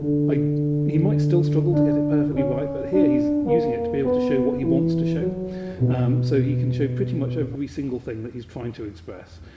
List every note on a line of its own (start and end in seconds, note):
0.00 1.72 D3
1.72 2.30 D4
2.34 2.92 C#4
2.92 3.45 D4
3.45 4.03 A#3
4.04 4.62 B3
4.62 5.19 E3
5.19 5.77 F#3
5.80 7.53 B2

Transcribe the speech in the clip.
I, he might still struggle to get it perfectly right, but here he's using it to be able to show what he wants to show. Um, so he can show pretty much every single thing that he's trying to express.